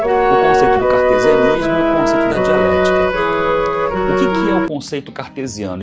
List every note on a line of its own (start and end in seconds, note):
0.00 0.79 A#3
0.00 1.59 F#4
0.00 0.78 C#5
0.00 0.79 F#5
0.79 1.18 B3
0.79 1.96 B4
0.79 1.57 D#5
1.21 1.57 A#3
1.57 2.35 G#3
1.57 2.34 E4
1.57 2.32 E5
1.96 2.35 A#4
2.32 3.13 F#3
2.32 3.12 F#4
2.32 3.89 B4
2.32 3.10 D#5
3.12 3.91 E3
3.12 3.91 G#4
3.12 4.67 C#5
3.89 4.68 F#3
3.89 4.31 F#4
3.89 4.67 A#4
4.31 4.68 E4